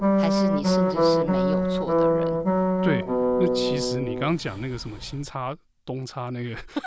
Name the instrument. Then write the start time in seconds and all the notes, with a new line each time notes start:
bassoon
0.00 G3
0.63 F#3
0.93 E3
1.26 F#3
1.85 E3
2.44 F#3
3.05 B2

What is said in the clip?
还是你甚至是没有错的人？对，那其实你刚刚讲那个什么新差东差那个